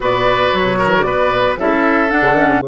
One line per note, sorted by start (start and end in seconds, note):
0.00 0.51 B3
0.00 1.57 F#4
0.00 0.78 B4
0.00 0.56 D5
0.53 1.04 F#3
0.53 1.01 C#5
0.78 1.04 A#4
1.01 1.56 B3
1.01 1.59 B4
1.01 1.54 D5
1.59 2.11 C#4
1.59 2.08 E4
1.59 2.61 A4
1.59 2.10 E5
2.08 2.35 D4
2.08 2.61 D4
2.08 2.61 F#5
2.36 2.61 C#4